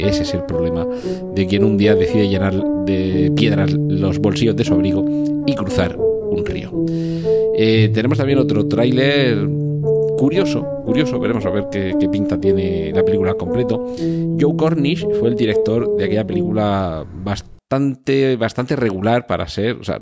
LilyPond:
\new Staff \with { instrumentName = "tuba" } { \time 4/4 \tempo 4 = 116 d'8 cis'8 b4 fis4 g8 a8 | b8 cis'8 d'4 d2~ | d4 d'4. cis'8 b8 a8 | gis8 fis8 e4 a4 a,4 |
d2. a4 | d'8 cis'8 b4 cis'4 d'4 | g4 a4 b4 e4~ | e4 gis4 a8 gis8 fis8 f8 | }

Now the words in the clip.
Ese es el problema de quien un día decide llenar de piedras los bolsillos de su abrigo y cruzar un río. Eh, tenemos también otro tráiler curioso, curioso, veremos a ver qué, pinta tiene la película completo. Joe Cornish fue el director de aquella película bastante, bastante regular para ser, o sea,